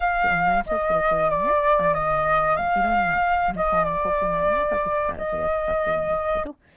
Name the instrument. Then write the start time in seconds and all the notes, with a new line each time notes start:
flute
0.00 F5
0.66 D#5
1.30 D5
1.94 D#5
2.56 F5
3.55 D#5
3.84 D5
5.17 D#5